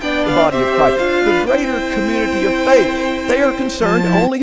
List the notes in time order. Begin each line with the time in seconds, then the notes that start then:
0.00 B3 D4 D5 G5
0.26 F5
0.47 C4 G4 C5 E5
0.97 D4 F4 F5
1.24 B4
1.46 C4 E4 C5 G5
3.80 F3 F4 A5
4.03 E4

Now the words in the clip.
the body of Christ, the greater community of faith. They are concerned only